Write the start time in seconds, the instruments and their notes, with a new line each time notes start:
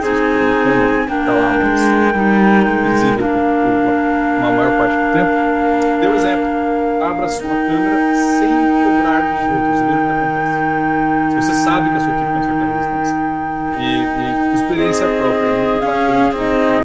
0.00 cello C4, clarinet D#4 G#4, flute G#5
1.07 cello A#3, clarinet D4 A#4, flute G5
1.62 cello G#3
2.14 cello G3, clarinet D#4
2.66 cello G#3
3.16 cello A#3, clarinet D4, flute F5
7.39 cello D#4, clarinet D#4, flute G5
9.51 cello D#3
13.73 cello D#4
14.75 cello C4, clarinet G#4, flute D#5
15.80 clarinet C#4, cello C#4, flute F5
16.32 cello C4, clarinet D#4, flute D#5